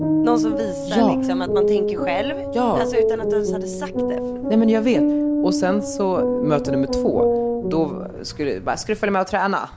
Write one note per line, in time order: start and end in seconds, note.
0.00 0.49 D#4
0.49 0.96 C#4
0.96 1.45 C4
1.46 1.96 G#3
1.98 2.71 C#4
2.73 2.93 B3
2.93 3.17 A3
3.21 3.45 G#3
3.45 3.94 F#3
3.94 4.42 B3
4.42 4.92 C#4
4.92 5.65 D4
5.65 6.14 C#4
6.15 6.64 B3
6.65 6.87 C#4
6.87 7.12 B3
7.16 7.62 A#3
7.62 8.11 F#3